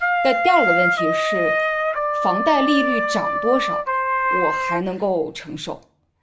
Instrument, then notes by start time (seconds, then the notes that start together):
trumpet
0.00 F5
0.97 D#5
1.94 D5
3.86 C5